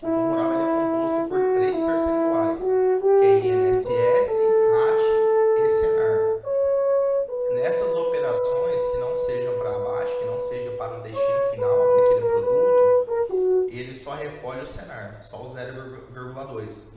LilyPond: \new Staff \with { instrumentName = "horn" } { \time 4/4 \tempo 4 = 140 e'2. fis'4 | e'2 fis'4 g'4 | fis'4 b'4 a'2~ | a'2. cis''4~ |
cis''4 b'2.~ | b'1~ | b'2 cis''4 b'4~ | b'8 ais'8 b'4. ais'8 fis'4 | }